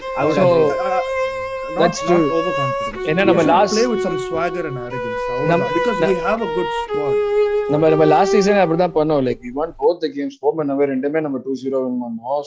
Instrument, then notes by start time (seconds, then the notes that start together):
violin
0.00 C5
1.95 C#5
2.94 F#4
4.90 B4
6.38 A#4
6.87 G#4
7.84 G4